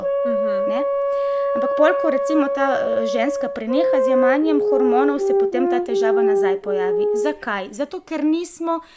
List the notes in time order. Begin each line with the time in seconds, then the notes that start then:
0.00 C#5
3.67 C5
4.42 G#4
5.16 G4
5.51 F4
5.87 G4
6.63 G#4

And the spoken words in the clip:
Uh -huh. Ampak, ko recimo ta uh, ženska preneha z jemanjem hormonov, se potem ta težava nazaj pojavi. Zakaj? Zato, ker nismo